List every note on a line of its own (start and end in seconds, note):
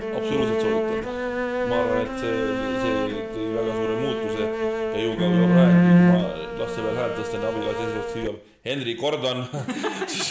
0.00 1.03 A3
1.03 2.06 B3
2.06 3.09 C4
3.10 5.17 A3
5.17 6.19 F3
6.19 8.26 A#3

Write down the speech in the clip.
absoluutselt soovitan. ma arvan, et see, see tõi väga suure muutuse ja ju ka juba praegugi, kui ma laste peal häält tõstan ja abikaasa eesotsas hüüab Henri Gordon